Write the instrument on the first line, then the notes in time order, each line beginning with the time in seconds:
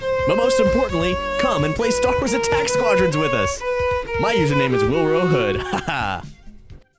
violin
0.00 C5
0.88 C#5
1.79 B4
2.26 A#4
2.67 B4
3.11 C#5
3.60 B4
4.06 A#4
4.49 B4
4.70 G4
4.92 F#4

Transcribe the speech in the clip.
But most importantly, come and play Star Wars Attack Squadrons with us. My username is Wilro Hood. Haha.